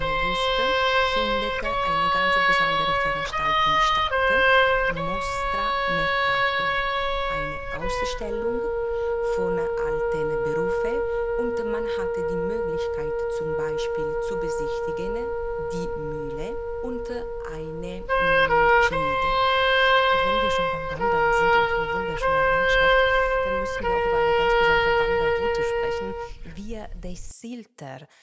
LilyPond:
\new Staff \with { instrumentName = "oboe" } { \time 4/4 \tempo 4 = 73 c''2 cis''2 | dis''4 c''4 cis''2~ | cis''4. b'8 ais'2~ | ais'1~ |
ais'1~ | ais'2 c''8 ais'8 c''4~ | c''4. ais'4. c''4~ | c''4 ais'2. | }